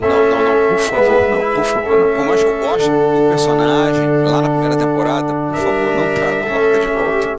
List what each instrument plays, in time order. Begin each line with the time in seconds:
0.00 tuba A3, trombone C#4, viola A4, trumpet E5
0.92 tuba G#3, trombone B3, viola B4
1.39 trombone E4
1.84 tuba A3, trombone C#4, viola A4
2.77 tuba D3, trombone D4, trumpet F#5
5.52 tuba G3, viola A#4, trumpet E5
6.43 tuba A3, trombone C#4, viola A4
6.93 viola G4